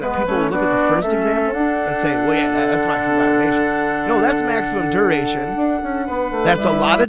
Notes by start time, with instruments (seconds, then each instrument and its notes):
0.00 bassoon G#3, clarinet B3, oboe B4, flute B4
0.26 bassoon A3, clarinet C#4, flute C#5
0.51 bassoon B3, clarinet D4, oboe F#4, flute D5
1.01 bassoon A3, clarinet C#4, oboe A4, flute E5
1.52 bassoon D4, clarinet D4, flute F#5
2.51 bassoon D3
5.55 bassoon D4
5.82 bassoon C#4
6.06 bassoon B3, oboe B4
6.31 bassoon A3
6.55 bassoon G3, clarinet E4, flute E5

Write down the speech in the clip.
that people will look at the first example and say, well, yeah, that's maximum domination. No, that's maximum duration. That's a lot of